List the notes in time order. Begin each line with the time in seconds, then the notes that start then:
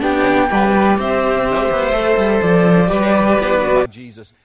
0.00 B3 D4 G4 G5
0.49 G3 G4 B4
0.98 C4 C5 E5
1.70 B3
1.92 A3 A4
2.17 G3
2.41 F3 D5
2.86 G3 G4 B4
3.39 B3
3.61 F#4